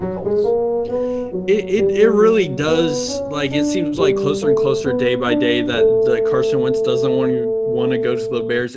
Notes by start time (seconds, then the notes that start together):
0.00 F#3
0.24 G#3
0.44 A#3
0.88 B3
1.31 F#3
1.77 G3
2.18 F#3
2.67 B3
3.07 C#4
3.51 D4
3.97 G3
4.41 A3
4.84 B3
5.27 D4
5.75 A3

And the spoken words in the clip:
the Colts. It, it, it really does like it seems like closer and closer day by day that the Carson Wentz doesn't want to want to go to the Bears.